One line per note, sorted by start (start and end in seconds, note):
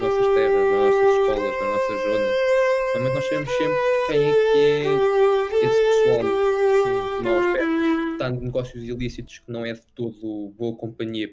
0.00 1.36 G4
1.36 3.43 C5
3.45 4.12 B4
4.12 4.81 A4
4.83 5.51 G4
5.51 6.20 A4
6.20 7.23 G4
7.23 7.58 F4
7.58 8.27 E4